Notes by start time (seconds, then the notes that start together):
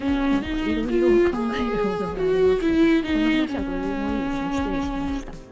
0.00 C#4
0.42 D#4
0.89 F4
1.33 G#4
2.16 F#4
2.61 E4
3.03 D#4
3.47 C#4